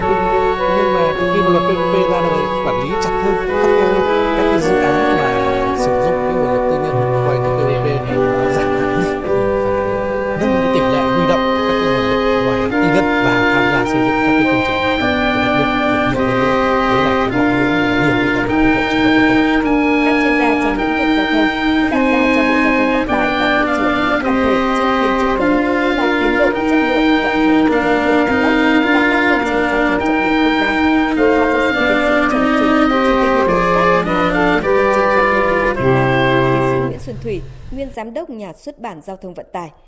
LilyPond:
<<
  \new Staff \with { instrumentName = "oboe" } { \time 4/4 \tempo 4 = 52 cis''2. b'4 | cis''4 d''2.~ | d''4 dis''2 f''4 | g''2 dis''4 f''4 |
g''4 gis''4 g''4 gis''4 | g''8 f''8 dis''4 f''4 g''4 | f''2 g''4 f''4 | dis''4 d''8 dis''16 f''16 d''4 c''4 | }
  \new Staff \with { instrumentName = "saxophone" } { \time 4/4 a'8 b'8 cis''8 b'4 a'8 gis'4 | fis'2. g'4 | b'4 c''2 ais'4~ | ais'8 c''8 d''4 c''4 ais'4~ |
ais'2. c''4 | d''4 c''4. ais'4.~ | ais'2. c''8 d''8~ | d''8 c''4 b'16 a'16 b'4 g'4 | }
  \new Staff \with { instrumentName = "cello" } { \time 4/4 fis'4 gis'4. fis'4 e'8 | d'8 cis'8 b2 d'4 | g'2 gis'4 f'4 | dis'4 d'4 g'4 f'4 |
dis'4 ais4 dis'2 | d'4 g'4 f'4 dis'4 | d'8 dis'8 f'8 d'8 dis'4. d'8 | dis'8 g'8 gis'8 d'8 g'8 f'8 e'4 | }
  \new Staff \with { instrumentName = "tuba" } { \time 4/4 fis4 f4 fis4 gis4 | ais4 b4 b,4 b4 | g4 c'2 d'4 | dis'4 b4 c'4 d'4 |
dis'4 d'4 dis'4 c'4 | b4 c'4 d'4 dis'4 | ais8 c'8 d'8 ais8 dis'4 a8 b8 | c'4 f4 g4 c4 | }
>>